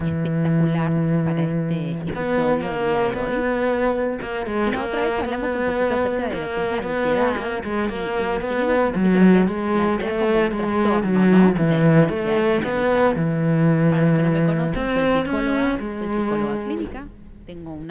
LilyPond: \new Staff \with { instrumentName = "cello" } { \time 4/4 \tempo 4 = 114 e1 | b4 ais4 b2 | ais8 gis8 ais4 b2 | ais4 b4 ais8 gis8 ais4 |
b4 fis4 gis4 a4 | gis4 fis4 e4 a4 | b4 e2. | c'4 cis'4 gis2 | }